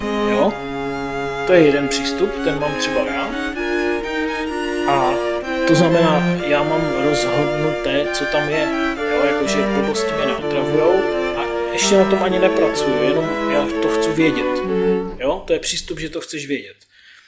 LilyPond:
<<
  \new Staff \with { instrumentName = "violin" } { \time 4/4 \tempo 4 = 127 dis''4 f''2.~ | f''4 fis''8 gis''4 f''8 fis''8 gis''8~ | gis''8 g''8 gis''8 ais''2 g''8~ | g''8 a''8 g''8 f''2~ f''8~ |
f''4 g''4 a''8 g''8 f''4 | e''8 f''16 g''16 e''4 d''2~ | d''4 e''4 cis''4 d''4 | e''4 cis''4 b'4 a'4 | }
  \new Staff \with { instrumentName = "violin" } { \time 4/4 gis'1~ | gis'2.~ gis'8 ais'8~ | ais'2~ ais'8 d''4 c''8~ | c''4. d''2~ d''8~ |
d''2 e''4 d''4~ | d''4 cis''4 a'2 | ais'2 a'2 | b'4 a'4 fis'2 | }
  \new Staff \with { instrumentName = "viola" } { \time 4/4 c'4 cis'2.~ | cis'4. dis'4 cis'8 dis'8 f'8~ | f'8 dis'4 f'2 e'8~ | e'8 f'2.~ f'8~ |
f'2 e'4 a'4 | ais'4 a'8 g'8 f'2~ | f'4 g'4 e'4 fis'4 | e'2 d'4 cis'4 | }
  \new Staff \with { instrumentName = "cello" } { \time 4/4 gis4 cis2. | cis'4. c'4 cis'4 d'8~ | d'8 dis'4 d'4 ais4 c'8~ | c'8 f4 ais2~ ais8~ |
ais4 f'4 cis'4 d'4 | g4 a4 d4 d'8 c'8 | ais4 g4 a4 d4 | gis4 a4 b4 fis4 | }
>>